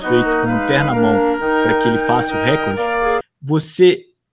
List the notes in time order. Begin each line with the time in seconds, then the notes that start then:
0.00 B3 D#4 F#4 D#5
0.23 A#3
0.45 G#3 B4 F5
0.92 A#3 D4 A#4
1.39 D#3 D#4 G5
2.27 D#4 A#4 D#5
2.76 A#3 D5 F5
3.01 G#4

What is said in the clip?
feito como terna mão para que ele faça o recorde, você